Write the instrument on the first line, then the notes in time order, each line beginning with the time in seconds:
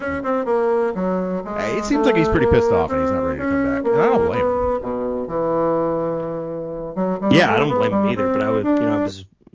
bassoon
0.00 C#4
0.23 C4
0.45 A#3
0.94 F#3
1.44 G#3
1.92 A3
2.37 A#3
2.88 C4
3.37 C#4
3.83 A#3
4.31 B3
4.81 B2
5.27 E3
6.95 F#3
7.20 G3
7.45 A3
7.67 B3
7.90 G3
8.15 C4
8.62 D4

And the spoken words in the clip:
And it seems like he's pretty pissed off, and he's not ready to come back. And I don't blame him. Yeah, I don't blame him either. But I would, you know, I was